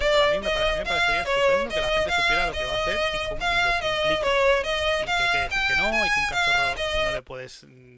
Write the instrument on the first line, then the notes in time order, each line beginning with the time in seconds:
violin
0.00 D5
0.42 D#5
0.85 F5
1.25 C#5
1.69 D#5
2.08 F5
2.53 D#5
3.40 F5
3.81 D#5
4.23 C#5
4.63 D#5
5.06 F5
5.50 G5
5.92 G#5
6.32 F5
6.76 D#5